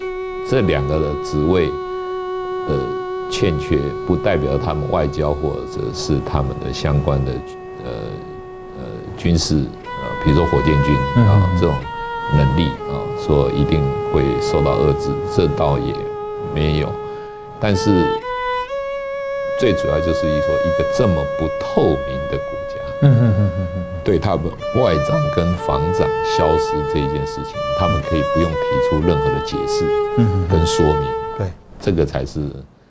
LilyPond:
\new Staff \with { instrumentName = "violin" } { \time 4/4 \tempo 4 = 61 fis'1~ | fis'1~ | fis'2 b'2 | ais'4 gis'2.~ |
gis'2 a'8 b'8 cis''4~ | cis''1~ | cis''4 d''4 a'2 | d''8 cis''8 b'8 a'8 gis'4 a'4 | }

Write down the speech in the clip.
这两个的职位的欠缺，不代表他们外交或者是他们的相关的呃呃军事呃，比如说火箭军啊这种能力啊，说一定会受到遏制，这倒也没有，但是。最主要就是一说一个这么不透明的国家，对他们外长跟防长消失这一件事情，他们可以不用提出任何的解释，跟说明，对，这个才是